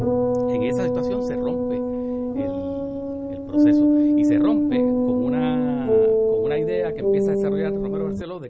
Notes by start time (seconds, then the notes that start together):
0.00 B3
2.34 C#4
3.52 D4
4.70 B3
5.85 A3
7.01 G3